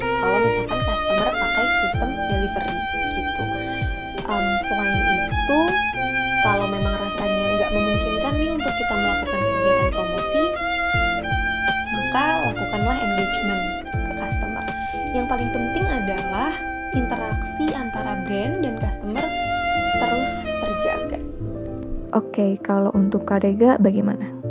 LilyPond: \new Staff \with { instrumentName = "violin" } { \time 4/4 \tempo 4 = 91 ais'4 dis''4 f''4 g''4~ | g''2~ g''8 f''8 g''4 | gis''4 g''4 dis''2~ | dis''4 f''4 cis''4 dis''4 |
f''4 g''4 gis''4 f''4~ | f''4 g''2.~ | g''1~ | g''4 f''2 dis''4 | }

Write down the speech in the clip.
kalau misalkan customer pakai sistem delivery gitu. Um, selain itu, kalau memang rasanya nggak memungkinkan nih untuk kita melakukan kegiatan promosi, maka lakukanlah engagement ke customer. Yang paling penting adalah interaksi antara brand dan customer terus terjaga. Oke, kalau untuk Karega bagaimana?